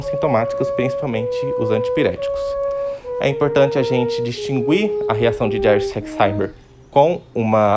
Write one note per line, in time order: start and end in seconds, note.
0.00 1.08 C#5
1.11 2.15 B4
2.15 2.96 C#5
3.03 3.25 B4
3.25 4.33 A#4
4.34 5.40 G#4
5.40 5.94 G4
5.99 6.53 D#4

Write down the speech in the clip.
sintomáticos, principalmente os antipiréticos é importante a gente distinguir a reação de Jerry-Hexheimer com uma